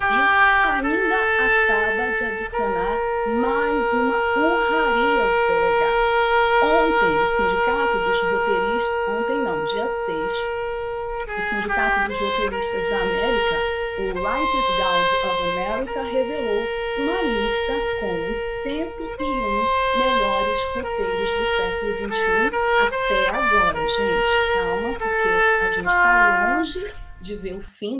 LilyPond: \new Staff \with { instrumentName = "oboe" } { \time 4/4 \tempo 4 = 72 g'4 a'2 ais'4~ | ais'1~ | ais'1~ | ais'4. gis'8 g'8 c''8 ais'4~ |
ais'4 c''2 ais'4~ | ais'2. c''4~ | c''4 ais'4. a'8 ais'8 c''8 | d''8 ais'4. a'4 f'4 | }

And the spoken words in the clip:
Peele ainda acaba de adicionar mais uma honraria ao seu legado. Ontem, o Sindicato dos Roteiristas, ontem não, dia 6, o Sindicato dos Roteiristas da América, o Writers Guild of America, revelou uma lista com os 101 melhores roteiros do século XXI até agora. Gente, calma, porque a gente está longe de ver o fim